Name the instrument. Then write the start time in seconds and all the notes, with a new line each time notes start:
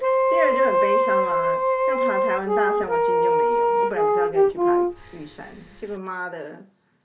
saxophone
0.00 C5
2.44 G#4
2.87 A#4
3.92 G#4
4.30 G4
4.53 F4